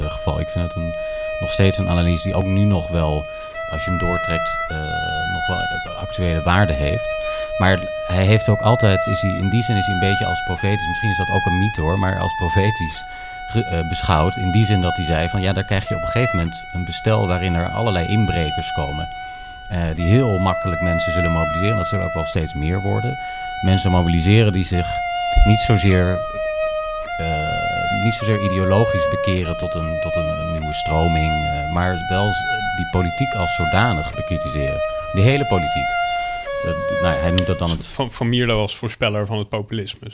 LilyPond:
\new Staff \with { instrumentName = "violin" } { \time 4/4 \tempo 4 = 51 dis''2. e''4 | fis''4 dis''2 e''4 | fis''4 gis''4 a''4 fis''4~ | fis''4. e''8 fis''2~ |
fis''4 e''2 fis''4~ | fis''4 f''4 dis''4 f''4 | cis''4 dis''4 f''4 fis''4 | f''4 dis''4 f''4 cis''4 | }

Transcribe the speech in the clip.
geval. Ik vind het een, nog steeds een analyse die ook nu nog wel, als je hem doortrekt, uh, nog wel actuele waarde heeft. Maar hij heeft ook altijd, is hij, in die zin is hij een beetje als profetisch, misschien is dat ook een mythe hoor, maar als profetisch beschouwd. In die zin dat hij zei van ja, daar krijg je op een gegeven moment een bestel waarin er allerlei inbrekers komen. Die heel makkelijk mensen zullen mobiliseren. Dat zullen ook wel steeds meer worden. Mensen mobiliseren die zich niet zozeer niet zozeer ideologisch bekeren tot een, tot een, een nieuwe stroming, maar wel die politiek als zodanig bekritiseren. Die hele politiek. nou, hij noemt dat dan het... Van, van Mierlo als voorspeller van het populisme.